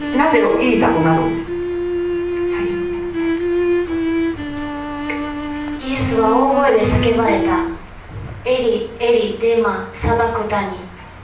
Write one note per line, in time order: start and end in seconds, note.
0.00 0.48 D4
0.48 1.45 E4
1.46 3.14 F4
3.14 3.38 E4
3.38 3.86 F4
3.87 4.35 E4
4.37 5.81 D4
5.81 6.52 C4
6.52 6.64 B3
6.66 6.78 A3
6.78 7.26 B3
7.26 7.75 E4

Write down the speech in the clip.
なぜを言いたくなるんです？イエスは大声で叫ばれた。エリエリデマサバクタニ